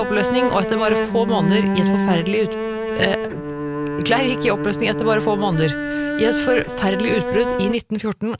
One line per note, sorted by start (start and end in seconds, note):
0.00 0.53 B3
0.53 1.08 A3
1.08 2.19 G3
2.19 3.30 A3
3.31 5.52 D3
5.52 6.63 D4
6.65 7.75 B3